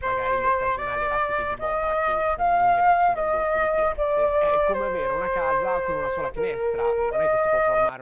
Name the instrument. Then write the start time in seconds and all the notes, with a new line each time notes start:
flute
0.01 C5
0.77 D5
1.58 D#5
2.38 F5
3.15 D#5
3.97 D5
4.73 C5
6.36 A#4
7.11 D#5